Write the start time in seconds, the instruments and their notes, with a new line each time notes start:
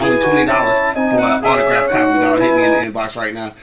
0.00 tuba E4, trombone G#4, horn B4, trumpet G#5
0.22 tuba D#4, trombone F#4
0.46 tuba C#4, trombone E4, horn C#5, trumpet A5
0.93 tuba C4, trombone D#4, horn D#5, trumpet G#5
1.18 trumpet F#5
1.41 tuba C#4, trombone G#4, horn C#5, trumpet E5
1.87 tuba D#4, trombone F#4, trumpet F#5
2.13 horn B4
2.36 tuba E4, trombone E4, trumpet G#5
2.60 trombone D#4